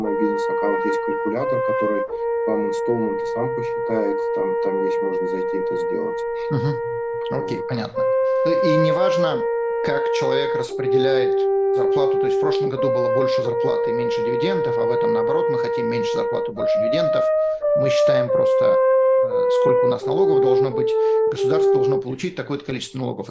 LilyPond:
\new Staff \with { instrumentName = "horn" } { \time 4/4 \tempo 4 = 87 ais'2 c''4 ais'4~ | ais'1~ | ais'2.~ ais'8 c''8~ | c''4. ais'2 g'8~ |
g'2~ g'8 c''4 ais'8~ | ais'1 | dis''4. d''4 c''4. | b'4 g'4 a'4 g'4 | }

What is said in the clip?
мой бизнес-аккаунт, есть калькулятор, который вам инсталменты сам посчитает, там, там есть, можно зайти это сделать. Угу. Окей, вот. понятно. И неважно, как человек распределяет зарплату, то есть в прошлом году было больше зарплаты и меньше дивидендов, а в этом наоборот, мы хотим меньше зарплаты и больше дивидендов, мы считаем просто Э, сколько у нас налогов должно быть, государство должно получить такое-то количество налогов.